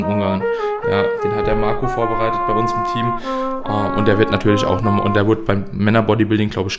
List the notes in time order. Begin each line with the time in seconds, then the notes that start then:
0.00 D#4
0.40 A#4
0.59 G#4
0.81 A#4
1.19 G#4
1.82 F#4
2.00 F4
3.22 C4
3.65 C#4
4.45 C4
4.82 F4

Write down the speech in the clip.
in Ungarn. Ja, den hat der Marco vorbereitet bei uns im Team äh, und der wird natürlich auch nochmal, und der wird beim Männer Bodybuilding, glaube ich,